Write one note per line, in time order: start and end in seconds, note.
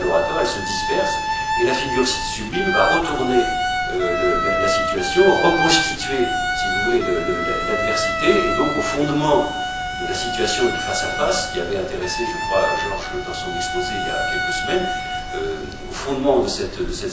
0.00 2.50 A5
2.51 3.01 G5
3.03 4.00 F#5
4.00 4.96 E5
4.96 5.96 G5
6.00 7.00 F#5
7.00 9.00 E5
9.00 12.00 F#5
12.00 13.00 A5
13.01 16.01 F#5